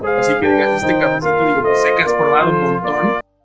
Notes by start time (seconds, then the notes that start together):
0.00 G#3 G#4 C5 F5
0.41 G3 D4 B4 G5
0.81 D#3 D#4 C5
1.21 A#3 F4 A#4 F5
1.60 A3 C5 D#5
2.03 A#3 A#4 D5
2.41 F3 A4 C5
2.81 A#3 A#4 D5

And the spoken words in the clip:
así que digas, este cafecito, digo, pues sé que has probado un montón,